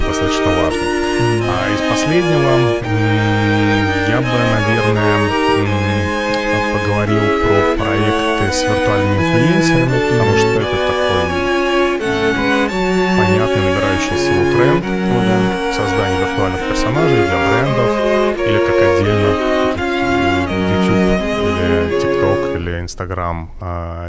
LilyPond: <<
  \new Staff \with { instrumentName = "violin" } { \time 4/4 \tempo 4 = 85 dis''4 ais''4 gis''2 | g''2 gis''4 ais''4 | gis''2 e''4 fis''4~ | fis''4 gis''4 a''4 gis''4~ |
gis''4 fis''4 a''4 gis''4~ | gis''4 fis''2. | f''4 dis''4 cis''4 dis''4 | f''4 dis''2 cis''4 | }
  \new Staff \with { instrumentName = "violin" } { \time 4/4 ais'2 dis''4 d''4 | ais'2 dis''8 cis''16 c''16 cis''8 ais'8 | c''2 gis'4 cis''4 | b'2 a'4 d''4 |
cis''4 a'8 b'8 cis''2~ | cis''8 b'8 ais'2. | gis'8 ais'8 c''4 ais'4 gis'8 fis'8 | f'4 ais'4 gis'2 | }
  \new Staff \with { instrumentName = "viola" } { \time 4/4 g'4 f'4~ f'16 dis'8. f'4 | dis'2~ dis'8 gis'4 g'8 | dis'2 e'2 | dis'4 e'4 fis'2 |
f'4 cis'4 fis'4. dis'8 | f'4 cis'2~ cis'8 dis'8 | f'8 g'8 gis'8 fis'8 f'4 dis'4 | cis'2 c'4 f'4 | }
  \new Staff \with { instrumentName = "cello" } { \time 4/4 dis'4 d'4 c'4 ais4 | dis'4. d'8 c'8 ais16 gis16 dis'4 | gis2 cis'8 b8 a4 | b4 e4 d'8 cis'8 b4 |
cis'4 a8 gis8 fis4 cis'4 | cis4 fis4 ais4. c'8 | cis'4 gis4 ais4 c'4 | cis'4 fis4 gis4 cis4 | }
>>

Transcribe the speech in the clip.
достаточно важной. Mm-hmm. А из последнего я бы, наверное, поговорил про проекты с виртуальными инфлюенсерами, потому mm-hmm. что это такой понятный, набирающий силу тренд. О, да. Создание виртуальных персонажей для брендов или как отдельных таких э, YouTube или TikTok или Instagram а,